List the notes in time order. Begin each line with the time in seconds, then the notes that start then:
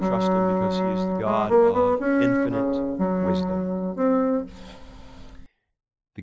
0.00 F#3
1.24 G#3
1.48 A#3
1.72 B3
1.99 C#4
2.48 C#3
2.98 F#3
3.95 C4